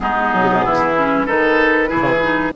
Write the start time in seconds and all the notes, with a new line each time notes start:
0.00 G#3 B3 D#4 G#4
0.33 F#3
0.64 E3 E4
0.97 C#4
1.25 D#3 D#4 A4 B4
1.87 E3 E4 G#4
2.22 D#4